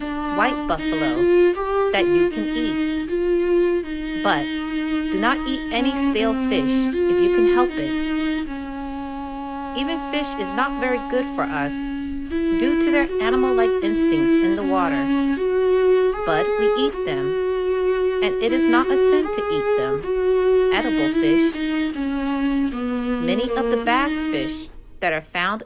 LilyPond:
\new Staff \with { instrumentName = "viola" } { \time 4/4 \tempo 4 = 78 d'4 dis'8 f'8 g'8 f'8 dis'4 | f'4 dis'2~ dis'8 cis'8 | c'4 f'4 dis'4 cis'4~ | cis'1 |
e'4 fis'4 e'4 cis'4 | fis'4 gis'4 fis'2 | e'8 fis'8 gis'4 fis'4 dis'8 e'8 | dis'8 cis'4 b4 ais8 dis'4 | }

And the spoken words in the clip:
white buffalo, that you can eat. But do not eat any stale fish if you can help it. Even fish is not very good for us due to their animal like instincts in the water. But we eat them, and it is not a sin to eat them, edible fish. Many of the bass fish that are found